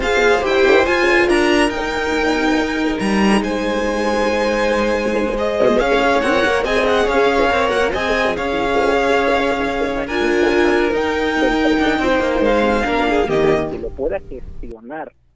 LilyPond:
<<
  \new Staff \with { instrumentName = "violin" } { \time 4/4 \tempo 4 = 140 f''4 g''4 gis''4 ais''4 | g''2. ais''4 | gis''1~ | gis''8 dis''4 f''4 fis''4 gis''8 |
fis''8 f''4. fis''8 gis''4 f''8~ | f''2.~ f''8 gis''8~ | gis''4. g''2~ g''8~ | g''4 f''2 dis''4 | }
  \new Staff \with { instrumentName = "violin" } { \time 4/4 c''2. ais'4~ | ais'1 | c''1~ | c''4. cis''2 dis''8~ |
dis''8 cis''2 dis''4 cis''8~ | cis''2.~ cis''8 ais'8~ | ais'1 | c''2 ais'8 gis'8 g'4 | }
  \new Staff \with { instrumentName = "viola" } { \time 4/4 gis'4 g'4 f'2 | dis'1~ | dis'1~ | dis'8 gis'2 ais'4 gis'8~ |
gis'4. ais'4 gis'4.~ | gis'2.~ gis'8 f'8~ | f'4. dis'2~ dis'8~ | dis'2 d'4 ais4 | }
  \new Staff \with { instrumentName = "cello" } { \time 4/4 f'4 e'4 f'4 d'4 | dis'2. g4 | gis1~ | gis4. cis'4 c'8 ais8 c'8~ |
c'8 cis'4 c'8 ais8 c'4 cis'8~ | cis'2.~ cis'8 d'8~ | d'4. dis'2 d'8 | c'8 ais8 gis4 ais4 dis4 | }
>>